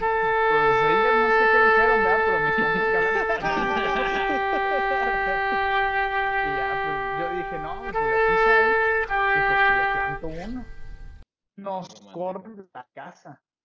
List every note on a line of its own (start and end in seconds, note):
0.00 3.40 A4
3.41 7.93 G4
7.93 9.06 A4
9.08 10.21 G4